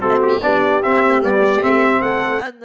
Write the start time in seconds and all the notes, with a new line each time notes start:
0.00 A3 C4 F#4 A4
0.21 G4
0.42 B3 D4 G4 D5
0.82 C4 E5
1.23 G3 B3 D5
1.61 C4 E5
2.01 A3 A4 F#5